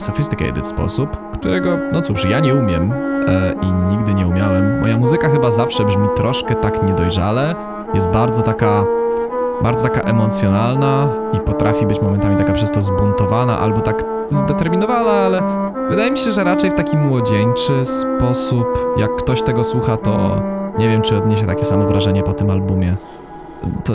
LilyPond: \new Staff \with { instrumentName = "bassoon" } { \time 4/4 \tempo 4 = 84 gis2 cis'4 c'4 | cis'4 gis4 cis'4 ais4 | b4 a4 gis4 a4 | ais4 b8 a8 g4 a4 |
d4 d'4 b4 a4 | g8 a8 ais8 g8 c'4 d'4 | b4 c'4 b4 a4 | g4 a4 d2 | }